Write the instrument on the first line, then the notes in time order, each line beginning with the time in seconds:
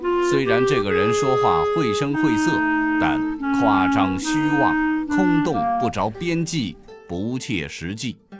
clarinet
0.00 F4
0.43 G4
0.86 G#4
2.10 D#4
3.37 C#4
4.21 D#4
5.06 D4
5.50 A#3